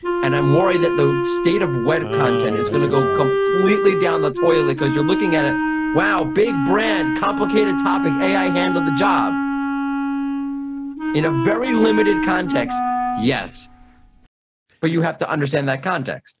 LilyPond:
\new Staff \with { instrumentName = "clarinet" } { \time 4/4 \tempo 4 = 145 f'1~ | f'4 g'4 gis'8 f'8 g'4~ | g'2~ g'8 f'4 dis'8~ | dis'2.~ dis'8 cis'8~ |
cis'8 dis'4 cis'2~ cis'8~ | cis'1~ | cis'2~ cis'8 dis'8 e'4 | dis'2 cis'8 b4. | }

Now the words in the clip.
And I'm worried that the state of web Ah, content is going to go completely down the toilet because you're looking at it. Wow, big brand, complicated topic. AI handled the job in a very limited context. Yes, but you have to understand that context.